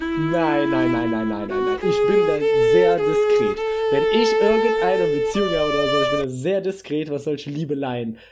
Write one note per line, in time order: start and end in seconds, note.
0.00 1.49 E4
1.49 1.78 F#4
1.81 2.40 G#4
2.40 2.97 A4
2.97 3.56 G#4
3.56 5.34 A4
5.34 6.23 D5